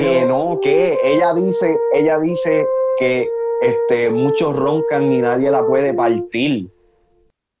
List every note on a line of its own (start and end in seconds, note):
0.00 0.45 C5
0.46 0.90 G4
0.90 1.33 C5
1.33 2.22 A#4
2.27 3.15 C5
3.15 4.03 A#4
4.03 4.48 A4
4.50 5.39 A#4
5.40 5.85 A4
5.86 6.30 F4